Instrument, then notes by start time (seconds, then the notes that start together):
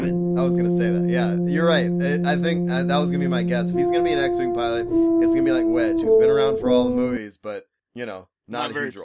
tuba
0.00 F3
3.73 F4
4.89 E4
6.03 A3
6.63 B3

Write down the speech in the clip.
Damn it. I was going to say that. Yeah, you're right. I, I think uh, that was going to be my guess. If he's going to be an X-Wing pilot, it's going to be like Wedge, who's been around for all the movies, but, you know, not, Not, a very huge role.